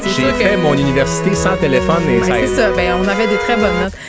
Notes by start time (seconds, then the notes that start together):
0.00 G#3 B3 B4 E5
0.40 F#3 D#5
0.79 E3 G#4 C#5
1.57 F#3 F#4 A#4
2.33 B3 B4 D#5
3.10 A#3 G#4 F5
3.47 G#3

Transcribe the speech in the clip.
C'est J'ai sûr que. fait mon université sans téléphone et Ben, ça c'est aide. ça. Ben, on avait des très bonnes notes.